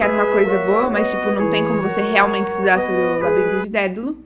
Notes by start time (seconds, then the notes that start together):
0.00 G#3 G#4 B4 E5
0.42 A#3 F#4 C#5
0.93 B3 D#5
1.18 B4
1.36 E3 G#4 C#5
1.82 F#3 F#4 A#4
2.74 B3 B4 D#5
3.20 G#3 G#4 B4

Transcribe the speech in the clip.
era uma coisa boa, mas tipo, não tem como você realmente estudar sobre o labirinto de Dédalo.